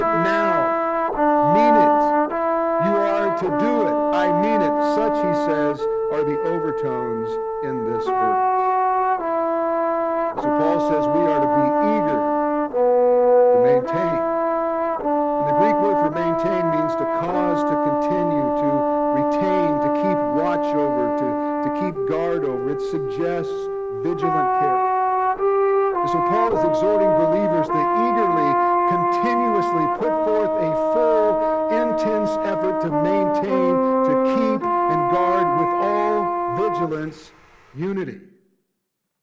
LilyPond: \new Staff \with { instrumentName = "trombone" } { \time 4/4 \tempo 4 = 52 e'4 d'4 e'4 d'4~ | d'4 a'2 fis'4 | e'4 d'2 b4 | e'4 d'4 e'4 d'4~ |
d'2. g'4~ | g'4 fis'4 g'8 f'8 dis'4 | f'2 dis'2~ | dis'8 d'8 c'4 f'2 | }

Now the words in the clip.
it now. Mean it. You are to do it. I mean it. Such, he says, are the overtones in this verse. And so Paul says we are to be eager to maintain. And the Greek word for maintain means to cause to continue, to retain, to keep watch over, to, to keep guard over. It suggests vigilant care. And so Paul is exhorting believers to eagerly, continuously put forth a full, intense effort to maintain, to keep, and guard with all vigilance unity.